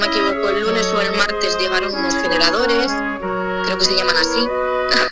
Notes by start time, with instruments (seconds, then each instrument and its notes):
0.00 bassoon C#4, clarinet E4, oboe D#5, flute E5
0.31 clarinet G#4, oboe C#5
0.63 bassoon F#3, clarinet A4, flute D#5
1.25 bassoon G#3, clarinet G#4, oboe C5
1.61 clarinet F#4
1.91 bassoon C#4, clarinet E4, oboe G#4, flute C#5
2.22 bassoon B3, clarinet D#4
2.56 bassoon A#3, clarinet C#4, oboe F#4
2.86 bassoon G#3, oboe G#4
3.19 bassoon F#3, clarinet F#4, oboe A#4
3.81 bassoon B3, oboe B4, flute D#5
4.12 clarinet E4, oboe A#4, flute C#5
4.43 clarinet F#4, oboe B4, flute D#5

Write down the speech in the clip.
me equivoco, el lunes o el martes llegaron unos generadores, creo que se llaman así.